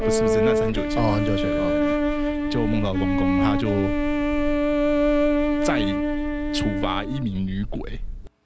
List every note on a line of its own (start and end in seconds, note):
0.00 0.72 A3
0.75 2.92 D4
2.92 3.63 C#4
3.63 7.25 D4